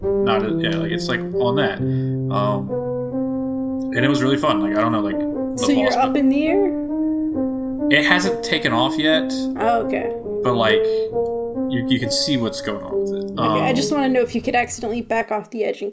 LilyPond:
\new Staff \with { instrumentName = "tuba" } { \time 4/4 \tempo 4 = 135 g4 e4 f4 g4 | c2 b4 c'4~ | c'4 d'4 dis'4. d'8 | c'8 b4 c'4 d'4 dis'8~ |
dis'8 c'4 d'4 ais4 dis'8~ | dis'8 c'4 cis'8 c'8 ais8 gis8 g8 | a4 ais4 c'4 cis'4~ | cis'4 g4 dis4 gis4 | }